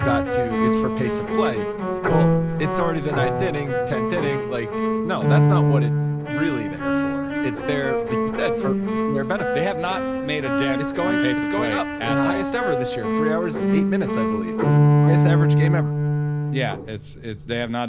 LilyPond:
\new Staff \with { instrumentName = "double bass" } { \time 4/4 \tempo 4 = 115 cis'8 b8 a4 gis8 a8 gis8 fis8 | e4 fis4 b,4 b8 a8 | gis4 a4 d2 | d'4 cis'4 d'8 c'8 ais8 a8 |
ais8 g8 a4 b4 c'4 | cis'4 d'2 cis'4 | b4 a4 g4 a4 | d1 | }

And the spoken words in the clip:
got to. It's for pace of play. Well, it's already the ninth inning, tenth inning. Like no, that's not what it's really there for. It's there, like you said, for their benefit. They have not made a dent. It's going. pace it's going up. The highest ever this year. Three hours eight minutes, I believe, is highest average game ever. Yeah, it's it's. They have not